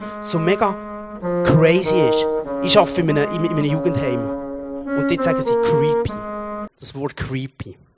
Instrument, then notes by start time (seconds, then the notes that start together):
bassoon
0.00 G#3
1.21 F3
1.83 D#3
2.43 C#3
3.07 G#3
3.65 C#3
4.85 C#4
5.17 C4
5.44 A#3
6.07 G#3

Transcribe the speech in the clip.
so mega crazy ist. Ich arbeite in einem, in einem Jugendheim. Und dort sagen sie creepy. Das Wort creepy.